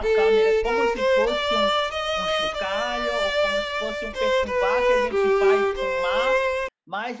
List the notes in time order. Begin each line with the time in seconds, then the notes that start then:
0.02 A4
0.63 A#4
0.96 C5
1.26 D5
1.90 D#5
2.54 D5
4.14 C5
4.46 B4
5.11 G4
5.76 C5